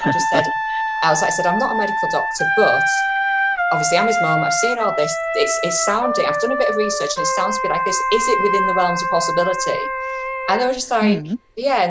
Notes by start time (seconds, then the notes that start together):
0.00 A5
2.38 G5
3.57 F5
4.78 E5
6.01 D5
7.16 C5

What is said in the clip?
I just said, I was like, I said, I'm not a medical doctor, but obviously I'm his mom. I've seen all this. It's it's sounding, I've done a bit of research and it sounds a bit like this. Is it within the realms of possibility? And I was just like, mm-hmm. yeah.